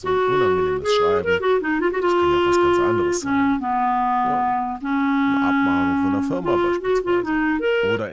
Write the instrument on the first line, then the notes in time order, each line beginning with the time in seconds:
clarinet
0.03 F#4
0.81 G#4
1.23 A#4
1.40 F#4
1.60 D#4
1.80 F4
1.91 F#4
2.01 F4
3.21 C#4
3.59 B3
4.81 C#4
6.42 F4
6.80 F#4
7.03 F4
7.23 D#4
7.59 A#4